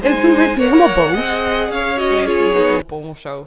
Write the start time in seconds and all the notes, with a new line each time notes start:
0.00 G#3 D#4 C5 G#5
0.57 A#3 A#4 C#5 F#5
1.14 C4 G#4 D#5
1.69 C#4 C#5 F5
1.97 F#4 D#5
2.25 F4 G#4 C#5
2.53 B3 D#4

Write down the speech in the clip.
En toen werd hij helemaal boos. Ineens ging er een knop om of zo.